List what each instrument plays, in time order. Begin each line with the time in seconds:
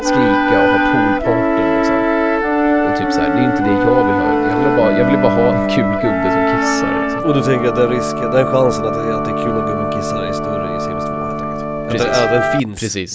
0.00 bassoon B3, clarinet D4, oboe B4, flute G5
1.19 bassoon C#4, clarinet E4, oboe A4, flute E5
2.40 bassoon D4, clarinet D4, flute F#5
3.01 bassoon C#4
3.62 bassoon B3, oboe B4
4.22 bassoon A3
4.79 bassoon G3, flute E5
6.01 bassoon A3, clarinet C#4, oboe A4
6.60 flute D5
7.19 bassoon D3, clarinet A3, oboe F#4
11.99 oboe G4
12.05 flute E5